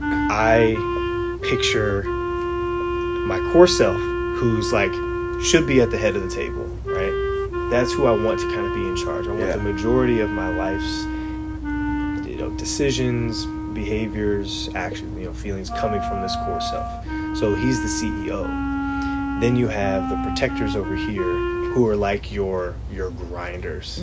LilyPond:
\new Staff \with { instrumentName = "clarinet" } { \time 4/4 \tempo 4 = 88 d'8 dis'8 f'4 g'4 f'4~ | f'1~ | f'2 g'4 f'4~ | f'2 dis'2~ |
dis'4 d'4 dis'2~ | dis'2. ais4~ | ais4 dis'2 cis'4~ | cis'4 c'4 cis'8 dis'8 f'4 | }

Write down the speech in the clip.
I picture my core self who's like should be at the head of the table, right? That's who I want to kind of be in charge. I want Yeah. the majority of my life's you know decisions, behaviors, actions, you know, feelings coming from this core self. So he's the CEO. Then you have the protectors over here who are like your your grinders.